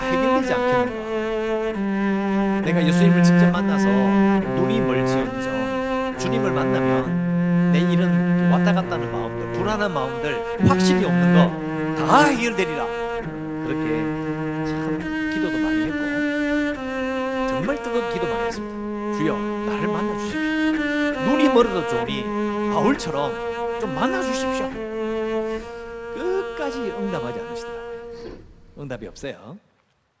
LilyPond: \new Staff \with { instrumentName = "cello" } { \time 4/4 \tempo 4 = 68 c'8 b8 a4 g4 f4 | g4 c4 c'4 c4 | f2 ais,4 ais4 | fis8 f8 dis4 ais4 dis4~ |
dis4 dis'4 d'4 c'4 | ais4 gis2 dis'8 d'8 | c'8 ais8 gis4 ais4 c'4 | a4 ais2. | }